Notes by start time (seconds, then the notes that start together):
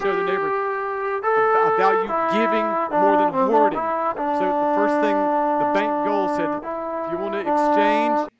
0.00 G4
1.22 A4
2.08 E4
2.90 D4
3.32 C4
3.51 D4
3.74 E4
4.16 D4
6.62 E4
7.44 D4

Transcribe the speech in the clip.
show the neighborhood. I value giving more than hoarding. So the first thing the bank goal said if you want to exchange,